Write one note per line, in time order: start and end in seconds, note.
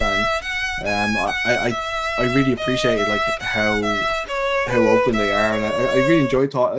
0.00 0.41 E5
0.41 0.84 F#5
0.85 1.27 G#5
1.27 1.69 F#5
1.70 2.55 E5
2.57 2.96 D#5
2.96 3.39 E5
3.39 3.82 F#5
3.82 4.25 E5
4.28 4.68 C#5
4.68 5.11 B4
5.13 5.51 E5
5.51 6.36 C#5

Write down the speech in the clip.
And um, I, I I really appreciated like how how open they are, and I, I really enjoy talk.